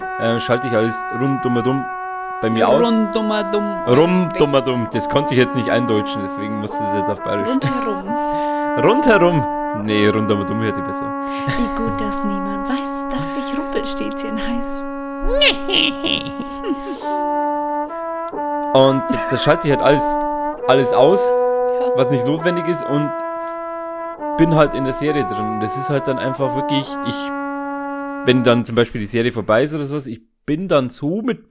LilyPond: \new Staff \with { instrumentName = "trombone" } { \time 4/4 \tempo 4 = 67 fis'2. e'4~ | e'4. d'8 cis'4. d'8 | e'8 cis'8 d'2 cis'4~ | cis'1~ |
cis'2. d'4 | e'8 d'8 e'4 d'4 b4~ | b4 e'2 d'8 e'8 | fis'4 e'8 d'8 cis'2 | }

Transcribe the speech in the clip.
äh, schalte ich alles rundum dumm bei mir aus. Rund, dummer, dumm. und Rum, weg. dummer, dumm. Das konnte ich jetzt nicht eindeutschen, deswegen musste das jetzt auf Bayerisch. Rundherum. Rundherum. Nee, rundum dumm hätte ich besser. Wie gut, dass niemand weiß, dass ich Rumpelstilzchen heiß. Und da schalte ich halt alles, alles aus, Ja. was nicht notwendig ist und bin halt in der Serie drin. Das ist halt dann einfach wirklich, ich, wenn dann zum Beispiel die Serie vorbei ist oder sowas, ich bin dann so mit